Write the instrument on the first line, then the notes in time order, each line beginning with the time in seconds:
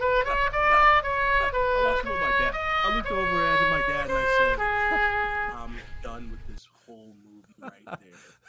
oboe
0.00 B4
0.24 C#5
0.52 D5
1.02 C#5
1.52 B4
2.05 C#5
2.52 D#5
3.04 C#5
4.07 C5
4.57 G#4